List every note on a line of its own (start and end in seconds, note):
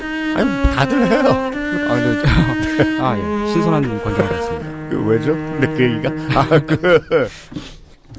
0.00 0.38 D#4
0.38 0.77 C#4
0.77 1.52 C4
1.52 2.27 D4
2.27 3.03 D#4
3.06 3.83 G#3
3.85 4.60 A#3
4.60 6.91 D#3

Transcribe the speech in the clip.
아니, 다들 해요. 아, 근데 아 예, 신선한 광경을 봤습니다. 그, 왜죠? 근데 그 얘기가? 아, 그,